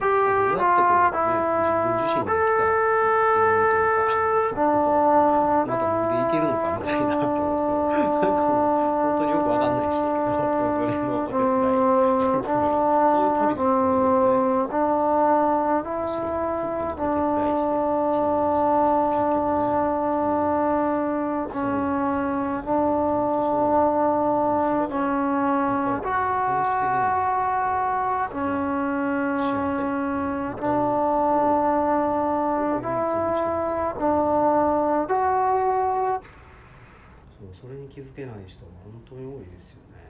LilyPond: \new Staff \with { instrumentName = "trombone" } { \time 4/4 \tempo 4 = 53 g'8 f'8 e'4 a'2 | d'4 e'4 d'2~ | d'2 c'4 d'4 | c'4 d'4 e'4 d'4~ |
d'2. cis'4 | d'2 cis'4 fis'4~ | fis'4 cis'2 d'4~ | d'4 e'4 d'4 fis'4 | }